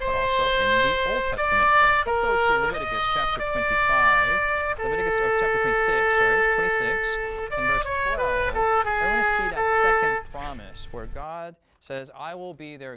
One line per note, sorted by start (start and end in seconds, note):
0.00 1.36 C5
1.37 2.05 D5
2.05 2.72 A#4
2.72 3.39 D#5
3.39 4.75 D5
4.78 7.50 A4
7.50 7.84 D5
7.84 8.17 C#5
8.17 8.51 B4
8.54 8.84 A4
8.84 9.52 G#4
9.55 10.23 A4